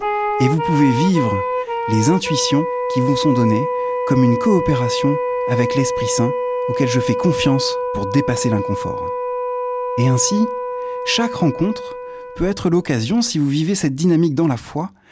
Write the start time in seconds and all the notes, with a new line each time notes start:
0.00 G#4
0.56 A#4
1.12 B4
1.66 A#4
2.22 B4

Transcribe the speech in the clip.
Et vous pouvez vivre les intuitions qui vous sont données comme une coopération avec l'Esprit Saint auquel je fais confiance pour dépasser l'inconfort. Et ainsi, chaque rencontre peut être l'occasion, si vous vivez cette dynamique dans la foi,